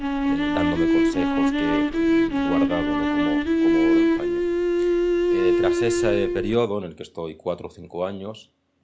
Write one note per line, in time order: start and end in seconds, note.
0.00 0.37 C#4
0.37 0.76 D4
0.76 1.13 E4
1.13 1.52 C#4
1.52 1.90 D4
1.93 2.30 E4
2.30 2.68 C#4
2.69 3.45 D4
3.45 4.19 E4
4.19 6.50 F4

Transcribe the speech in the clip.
eh, dándome consejos que he mm, guardado ¿no? como, como oro en paño. Eh, tras ese periodo en el que estoy cuatro o cinco años,